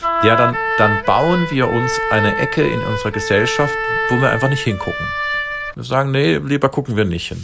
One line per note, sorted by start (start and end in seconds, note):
0.01 0.52 E4
0.52 1.03 A4
1.03 1.55 B4
1.60 2.59 A4
2.59 3.12 B4
3.12 4.68 A4
4.68 5.72 D5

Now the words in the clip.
ja, dann, dann bauen wir uns eine Ecke in unserer Gesellschaft, wo wir einfach nicht hingucken. Wir sagen, nee, lieber gucken wir nicht hin.